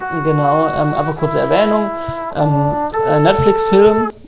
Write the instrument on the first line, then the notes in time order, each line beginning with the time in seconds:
trombone
0.00 F#4
1.17 E4
2.35 D4
2.93 A4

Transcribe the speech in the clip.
Genau, ähm, einfach kurze Erwähnung. Ähm, äh, Netflix-Film,